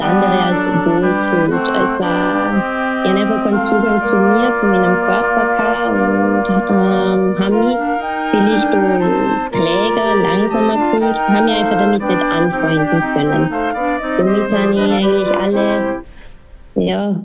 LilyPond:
<<
  \new Staff \with { instrumentName = "flute" } { \time 4/4 \tempo 4 = 120 g'4 a'4 b'4 c''4 | d''4 dis''2 f''4 | d''1~ | d''2. f''4 |
g''2 a''4 ais''4~ | ais''4 a''4 g''4 f''4 | g''2. f''4 | dis''4 d''8 dis''16 f''16 d''4 c''4 | }
  \new Staff \with { instrumentName = "oboe" } { \time 4/4 d'2 g'4 fis'4 | g'2. f'4~ | f'1~ | f'2. ais'4~ |
ais'2 c''4 d''4~ | d''4 dis''8 f''8 ais'4 c''4 | d''4 g'2 c''8 d''8~ | d''8 c''4 b'16 a'16 b'4 g'4 | }
  \new Staff \with { instrumentName = "clarinet" } { \time 4/4 b4 d'2 c'4 | d'4 c'2. | ais1~ | ais2. f'8 d'8 |
dis'2. f'4 | g'4. f'8 dis'2 | d'4 dis'8 d'8 c'8 dis'4 d'8 | dis'8 g'8 gis'8 d'8 g'8 f'8 e'4 | }
  \new Staff \with { instrumentName = "bassoon" } { \time 4/4 g4 fis4 g4 a4 | b4 c'2 a4 | ais1~ | ais1 |
dis'4 d'4 c'4 ais4~ | ais4 c'8 d'8 dis'4 a4 | b4 c'8 d'8 dis'8 c'8 a8 b8 | c'4 f4 g4 c4 | }
>>